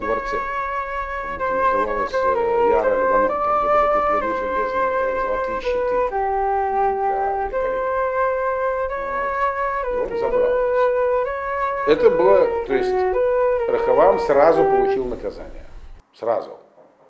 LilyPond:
\new Staff \with { instrumentName = "flute" } { \time 4/4 \tempo 4 = 128 cis''2. c''4 | cis''8 c''8 ais'4 c''4 d''4~ | d''4 c''2. | b'4 g'2. |
c''2. cis''4~ | cis''4 b'8 ais'8 b'2 | cis''4. b'4 ais'8 fis'4 | b'4 ais'4. gis'8 g'4 | }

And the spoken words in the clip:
дворце. По-моему, это называлось э, Яра Ливанон, там, где были укреплены железные, э, золотые щиты для великолепия. Вот. И он забрал их все. Это было, то есть, Рахавам сразу получил наказание. Сразу.